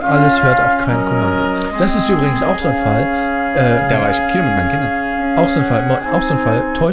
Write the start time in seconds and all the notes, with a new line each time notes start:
0.00 C#4 F4 F5
0.87 F#3 A#4 D#5
1.70 G#3 C4 G#4
2.58 C#3 C#4 F5
5.17 C#4
5.57 F#5
6.01 C4 D#4 G#5